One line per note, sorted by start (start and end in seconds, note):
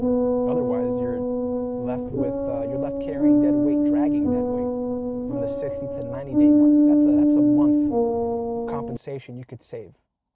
0.00 2.11 B3
2.15 3.18 C#4
3.18 4.23 D4
4.24 5.29 B3
5.29 6.32 C#4
6.32 7.90 D4
7.90 8.95 A#3